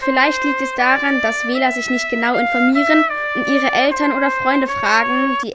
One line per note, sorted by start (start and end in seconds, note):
0.01 0.79 C5
0.79 1.54 D5
1.54 2.32 E5
2.33 2.72 F5
2.74 3.09 E5
3.09 3.87 D5
3.90 4.66 C5
4.66 5.43 C#5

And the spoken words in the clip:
vielleicht liegt es daran, dass Wähler sich nicht genau informieren und ihre Eltern oder Freunde fragen, die